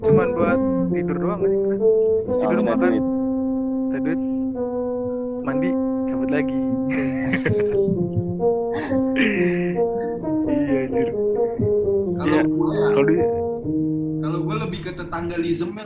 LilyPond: \new Staff \with { instrumentName = "tuba" } { \time 4/4 \tempo 4 = 132 a8 b8 c'4 f4 g4 | a4 b4 c'2~ | c'2 b2 | c'1~ |
c'8 gis8 g8 f4 ais4 c'8~ | c'8 f4 ais4 dis'8 d'8 c'8 | ais8 gis8 ais8 gis8 g8 f8 dis4 | gis4 ais4 dis2 | }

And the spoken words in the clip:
cuman buat tidur doang udah. Sama Tidur minta makan. duit. Duit mandi cabut lagi. iya anjir. Kalau Iya. gue ya, Kalau di kalau gue lebih ke tetanggalismnya